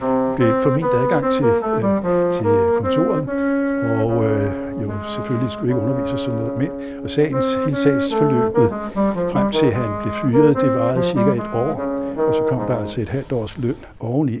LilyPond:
\new Staff \with { instrumentName = "bassoon" } { \time 4/4 \tempo 4 = 148 c4 c'4 b4 c'8 ais8 | a8 g8 f4 ais4 c'4 | cis'2 cis2 | gis2 cis2~ |
cis2 c'4 cis'4 | a4 ais8 gis8 g8 f8 g8 dis8 | gis4. ais8 c'4 f8 g8 | gis4 cis4 dis4 gis,4 | }